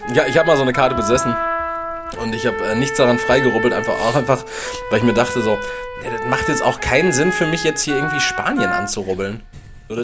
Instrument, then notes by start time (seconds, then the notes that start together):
oboe
0.00 G#4
0.71 E4
2.15 A4
4.63 B4
6.05 A4
6.77 G#4
7.87 F#4
8.55 F4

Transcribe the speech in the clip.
Ja, ich habe mal so eine Karte besessen. Und ich habe äh, nichts daran freigerubbelt, einfach auch einfach, weil ich mir dachte so, ja, das macht jetzt auch keinen Sinn für mich jetzt hier irgendwie Spanien anzurubbeln. So,